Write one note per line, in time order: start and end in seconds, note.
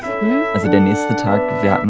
0.00 0.62 C#4
0.00 0.61 E4
0.00 1.24 A4
0.00 0.64 E5
0.62 1.23 D4
0.62 1.84 D4
0.62 1.25 F#5
1.24 1.84 B3
1.24 1.84 B4
1.24 1.84 E5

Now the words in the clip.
früh. Also der nächste Tag, wir hatten